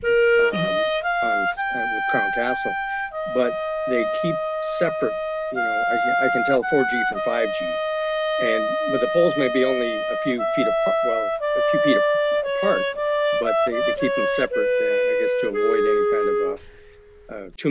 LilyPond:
\new Staff \with { instrumentName = "clarinet" } { \time 4/4 \tempo 4 = 116 ais'4 dis''4 f''4 g''4~ | g''2 dis''2~ | dis''2~ dis''8. f''4~ f''16~ | f''8. fis''4 dis''2~ dis''16~ |
dis''1 | e''2 d''2 | cis''4 d''4 e''8 d''8 cis''4 | b'2 gis'2 | }